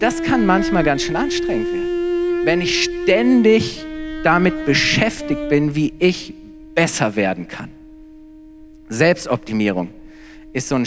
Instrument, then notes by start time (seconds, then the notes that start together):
viola
0.00 E4
0.93 F4
3.75 D#4
5.17 D4
5.62 D#4